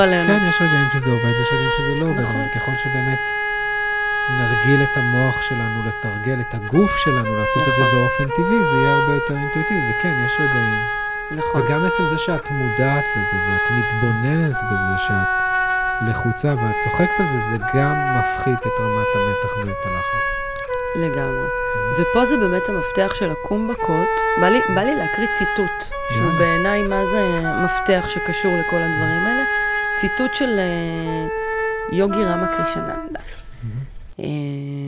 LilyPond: \new Staff \with { instrumentName = "oboe" } { \time 4/4 \tempo 4 = 58 gis'4 ais'4 gis'2~ | gis'2~ gis'8 cis''8 c''4 | ais'4 gis'2 ais'4 | gis'2 fis'2 |
gis'4 fis'4 b'4 cis''4 | b'2. a'4 | gis'4 cis''4 b'8 fis'8 gis'4~ | gis'2 a'4 e'4 | }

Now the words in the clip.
עלינו. כן, יש רגעים שזה עובד ויש רגעים שזה לא עובד, נכון. אבל ככל שבאמת נרגיל את המוח שלנו לתרגל את הגוף שלנו, לעשות את זה נכון. באופן טבעי, זה יהיה הרבה יותר אינטואיטיבי. וכן, יש רגעים. נכון. וגם עצם זה שאת מודעת לזה ואת מתבוננת בזה שאת לחוצה ואת צוחקת על זה, זה גם מפחית את רמת המתח ואת הלחץ. לגמרי. ופה זה באמת המפתח של הקומבקות. בא לי, בא לי להקריא ציטוט, שהוא יאללה. בעיניי מה זה מפתח שקשור לכל הדברים האלה. ציטוט של אה, יוגי רמה קרישננדה. אה,